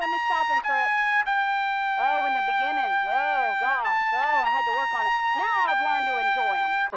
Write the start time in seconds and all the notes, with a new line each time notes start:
0.00 A#5
0.63 G#5
1.26 G5
3.83 A5
4.45 A#5
5.67 G5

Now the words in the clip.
women's shopping trip. Oh, in the beginning, oh gosh, oh, I had to work on it. Now I've learned to enjoy them. See,